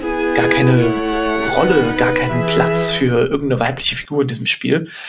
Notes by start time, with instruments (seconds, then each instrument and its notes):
0.00 cello B3, viola E4, violin G#4 G#5
0.77 cello A3, violin C#5 F#5
1.51 cello B3, viola D#4, violin B4
2.27 cello E3, viola G#4, violin E5